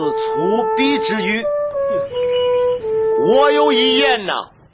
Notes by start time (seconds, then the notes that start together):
0.00 A4
1.41 D5
1.72 C#5
2.10 B4
2.80 A4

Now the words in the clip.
粗鄙之语。我有一言呐，